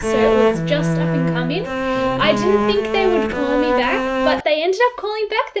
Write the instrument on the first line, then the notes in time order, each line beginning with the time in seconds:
cello
0.02 A3
0.54 E3
1.65 C4
2.20 G#3
2.75 A3
3.32 B3
3.83 C4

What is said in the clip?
So Yeah. it was just up and coming. I didn't think they would call me back but they ended up calling back the